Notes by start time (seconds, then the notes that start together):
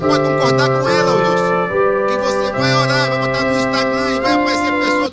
0.00 D3 G4 C5 E5
0.41 C3
0.84 F3 A4 D5
1.69 G3 G4 B4
2.52 C3 C5 E5
3.37 C4
4.21 D4 F4 F5
4.68 B4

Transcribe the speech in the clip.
pode concordar com ela, Wilson. Que você vai orar, vai botar no Instagram e vai aparecer pessoas